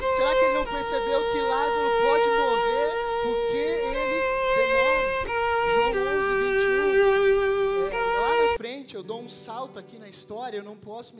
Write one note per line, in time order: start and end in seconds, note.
0.00 0.65 C5
0.65 3.93 A#4
3.93 5.25 C5
5.27 5.93 A#4
5.93 7.90 G4
7.91 8.57 A#4